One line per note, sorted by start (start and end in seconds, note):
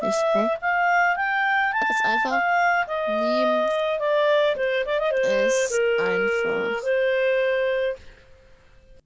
0.00 0.57 E5
0.61 1.16 F5
1.16 1.72 G5
1.72 2.29 A5
2.29 2.86 F5
2.86 3.99 D#5
3.99 4.55 D5
4.56 4.84 C5
4.85 4.99 D5
4.99 5.11 D#5
5.11 5.68 C5
5.70 6.83 A#4
6.83 7.96 C5